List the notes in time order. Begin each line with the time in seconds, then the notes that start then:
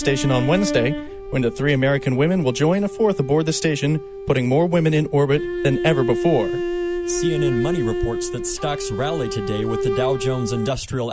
0.00 D4
1.07 G4
5.35 F4
8.57 G4